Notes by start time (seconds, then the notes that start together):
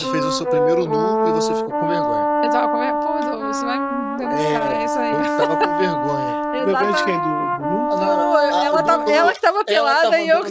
0.00 C4
0.43 B3
0.86 A3
1.69 D4
3.38 C#4
4.23 D4
6.78 F4
7.59 D4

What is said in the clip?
você fez o seu primeiro nu e você ficou com vergonha. Eu tava com vergonha. Pô, Douglas, você vai me denunciar é, isso aí. Eu tava com vergonha. Vergonha de quem? Do, do nu? Ah, não, não, não ela, tava, do, ela que tava pelada tava e eu que